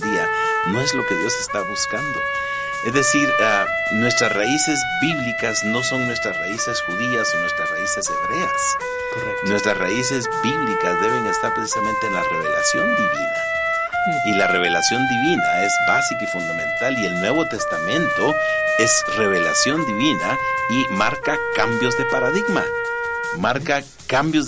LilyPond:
\new Staff \with { instrumentName = "trumpet" } { \time 4/4 \tempo 4 = 82 a'4 b'4 cis''2 | d''4 e''4 fis''4 e''4~ | e''4 d''2 cis''4 | b'2 a'2 |
c''4 d''4 e''4 f''4 | g''4 f''4 e''2 | d''4 dis''4 d''4 c''4~ | c''4 ais'2. | }